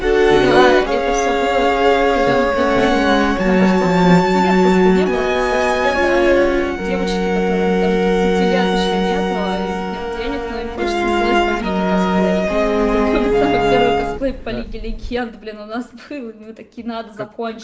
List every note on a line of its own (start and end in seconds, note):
0.00 0.83 D4
0.00 0.85 F#4
0.00 0.44 A4
0.00 0.85 F#5
0.45 0.86 B4
0.83 2.52 C#4
0.83 2.54 G#4
0.83 5.09 C#5
0.83 2.55 F5
2.53 2.92 A3
2.53 3.39 C#4
2.53 3.39 F#5
2.92 3.35 G#3
3.38 3.80 F#3
3.38 5.93 F#4
3.38 5.05 A5
3.83 4.22 F3
4.22 5.07 F#3
5.05 5.91 B3
5.05 5.94 D#5
5.05 6.32 G#5
5.93 6.78 C#4
5.93 6.77 F4
5.93 6.76 C#5
6.35 10.77 F#5
6.76 9.94 F#3
6.76 12.47 C#4
6.76 10.76 A#4
9.94 10.78 A#3
10.76 11.62 G#3
10.76 11.60 F4
10.76 11.62 F5
11.60 12.47 F#3
11.60 12.45 A#4
11.60 13.32 D#5
12.47 13.29 G#3
12.47 13.32 C4
12.47 14.17 G#4
13.29 14.13 C#3
13.29 14.17 G#3
13.29 14.16 F5